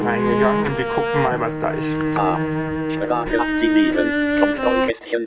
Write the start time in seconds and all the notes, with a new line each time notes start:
0.00 G#3
0.67 A#3
1.31 D#3
3.29 D#4
3.94 D4
4.57 C4